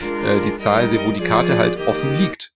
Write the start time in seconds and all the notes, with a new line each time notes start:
0.00 G#3 D4 F4 A#4
0.58 G3 D#4 A#4 D#5
1.17 F3 F4 G#4 D5
1.76 D#3 A#3 G4 D#5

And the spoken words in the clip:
äh, die Zahl sehe, wo die Karte halt offen liegt.